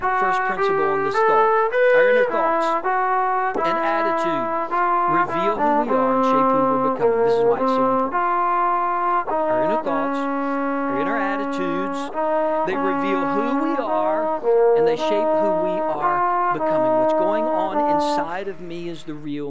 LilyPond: \new Staff \with { instrumentName = "trombone" } { \time 4/4 \tempo 4 = 105 fis'4 g'4 a'4 b'4 | e'4 fis'4~ fis'16 e'4.~ e'16~ | e'16 f'4 e'8 d'8 c'4.~ c'16~ | c'16 ais4 c'4 f'4.~ f'16~ |
f'16 dis'4 cis'2~ cis'8.~ | cis'4~ cis'16 dis'4 cis'4.~ cis'16~ | cis'16 dis'4 ais4 dis'4.~ dis'16 | f'4 dis'2 d'4 | }